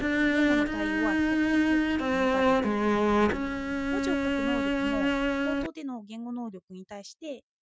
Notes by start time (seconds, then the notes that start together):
0.00 D4
0.66 D#4
1.99 C4
2.63 G#3
3.32 C#4